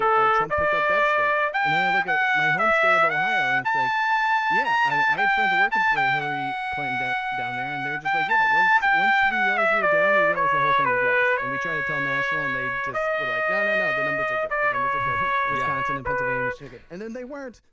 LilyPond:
\new Staff \with { instrumentName = "trumpet" } { \time 4/4 \tempo 4 = 116 a'4 d''2 g''4 | fis''4 e''4 fis''4 a''4~ | a''4 ais''8 a''8 g''4 a''8 g''8 | fis''2.~ fis''8 g''8 |
a''4 g''4 fis''8 e''8 d''4 | cis''4 b'4 cis''2~ | cis''4 dis''2. | d''8 cis''2~ cis''8 b'4 | }